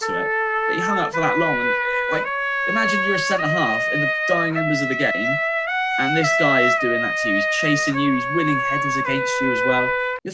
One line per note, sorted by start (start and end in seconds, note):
0.01 1.13 A4
1.13 2.24 B4
2.24 3.38 C#5
3.38 4.51 D#5
4.54 5.67 E5
5.67 6.23 F#5
6.23 6.78 E5
6.78 7.91 D#5
7.93 9.04 C#5
9.04 10.17 B4